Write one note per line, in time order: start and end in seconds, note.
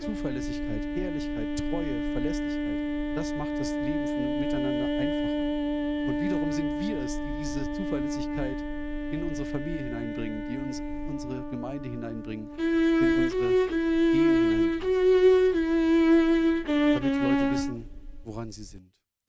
0.00 12.58 D4
12.58 13.31 E4
13.31 13.68 F#4
13.69 14.80 E4
14.81 15.53 F#4
15.53 16.64 E4
16.66 17.01 D4
17.01 17.75 C#4